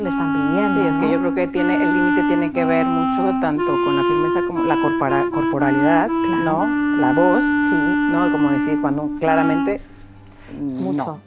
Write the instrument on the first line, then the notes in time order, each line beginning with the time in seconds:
clarinet
0.00 C#4
1.53 D4
2.52 C4
3.55 F4
4.52 E4
5.06 F4
5.30 E4
5.55 D4
6.04 E4
6.55 D4
9.24 C#4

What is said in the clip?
le están pidiendo. Sí, es que yo creo que tiene, el límite tiene que ver mucho tanto con la firmeza como la corporalidad, ¿no? La voz, sí. ¿no? Como decir, cuando claramente mucho,